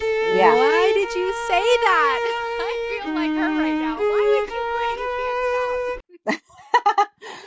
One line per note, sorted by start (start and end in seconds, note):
0.00 0.98 A4
1.01 3.01 A#4
3.04 3.97 D#4
3.97 4.47 G#4
4.49 4.97 A#4
4.97 5.97 B4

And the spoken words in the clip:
yeah. Why did you say that? I feel like her right now. Why would you quit? You can't stop.